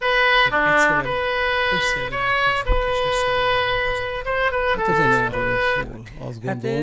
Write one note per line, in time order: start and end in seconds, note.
0.01 0.50 B4
0.50 1.03 D4
1.05 2.11 B4
2.11 2.64 C#5
2.65 4.24 B4
4.25 4.51 C5
4.51 4.77 B4
4.77 5.30 A4
5.32 5.84 B4